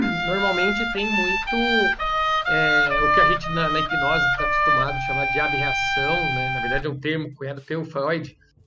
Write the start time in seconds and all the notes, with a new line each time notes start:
0.01 F5
0.97 A5
1.46 G5
1.99 D#5
2.44 F5
2.89 D5
3.42 D#5
3.89 F5
4.37 D5
4.87 G5